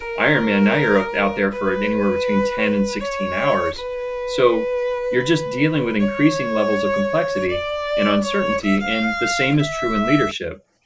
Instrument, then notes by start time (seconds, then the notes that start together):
violin
0.00 A#4
1.51 B4
2.99 C#5
3.77 B4
5.99 C#5
7.49 D5
8.23 C#5
8.63 E5
8.80 F5
9.59 E5